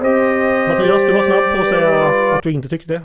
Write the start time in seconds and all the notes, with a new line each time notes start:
0.00 C4 G4 C5 D#5
0.81 G3 D5
1.63 B4
2.00 F4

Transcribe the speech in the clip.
Mattias, du var snabb på att säga att du inte tyckte det.